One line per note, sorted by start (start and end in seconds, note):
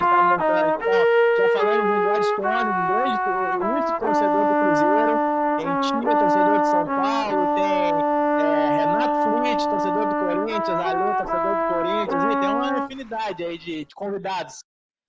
0.00 0.39 F4
0.39 0.79 D#4
0.81 1.58 A#4
1.58 2.39 G#4
2.43 3.60 F#4
3.60 4.01 E4
4.05 5.63 D4
5.63 6.03 C#4
6.05 6.85 D4
6.86 7.26 C#4
7.26 10.49 D4
10.49 10.84 E4
10.84 11.24 F#4
11.27 12.07 E4
12.09 12.89 C#4